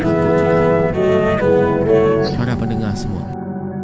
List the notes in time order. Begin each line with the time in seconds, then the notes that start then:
0.00 E3 B3 G#4 E5
0.92 F#3 A3 F#4 D#5
1.39 G#3 B3 E4 B4
1.84 A3 C#5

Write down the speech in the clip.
takut juga. Para pendengar semua,